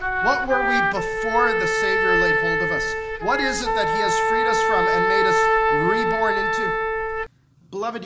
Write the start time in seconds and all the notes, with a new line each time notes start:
0.00 F#4
0.49 G4
0.95 A4
3.19 G#4
3.64 A4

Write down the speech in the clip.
What were we before the Savior laid hold of us? What is it that He has freed us from and made us reborn into? Beloved,